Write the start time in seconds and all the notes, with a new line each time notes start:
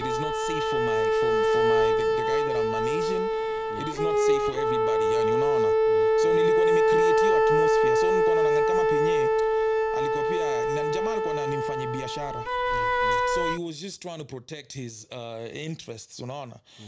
0.00 A4
3.96 G#4
4.55 A4
12.45 B4